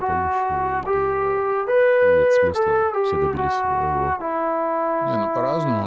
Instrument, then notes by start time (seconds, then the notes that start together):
trombone
0.00 F#4
0.85 G4
1.67 B4
2.54 A4
2.93 G4
3.37 F#4
4.20 E4